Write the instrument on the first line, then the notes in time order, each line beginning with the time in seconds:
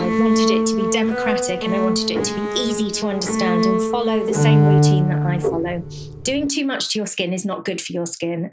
double bass
0.00 A3
1.09 B3
1.61 A3
2.18 G#3
3.28 A3
4.35 D3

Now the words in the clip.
I wanted it to be democratic and I wanted it to be easy to understand and follow the same routine that I follow. Doing too much to your skin is not good for your skin.